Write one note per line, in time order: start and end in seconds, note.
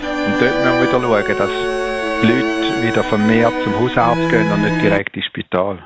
0.00 0.98 B3
0.00 0.49 D4
0.00 1.00 D5
0.00 0.98 G5
0.49 0.99 E4
0.98 2.98 A3
0.98 2.01 F#4
0.98 3.00 C#5
0.98 3.98 F#5
2.01 3.00 E4
3.00 4.00 B3
3.00 4.00 D#4
3.00 4.99 B4
3.98 4.99 E3
3.98 4.51 E4
3.98 4.98 G#5
4.52 4.99 D#4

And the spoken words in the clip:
Und dort müssen wir wieder schauen, dass die Leute wieder vermehrt zum Hausarzt gehen und nicht direkt ins Spital.